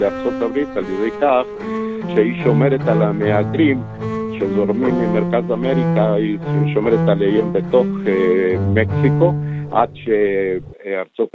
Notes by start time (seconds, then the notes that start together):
0.00 C4
0.81 G#3
1.63 A3
2.02 F3
2.41 D3
2.83 E3
3.24 A2
4.01 A3
4.43 G3
4.87 F3
5.65 E3
6.43 D3
6.90 E3
7.29 F3
7.70 G3
8.10 A3
8.50 G2
8.90 D3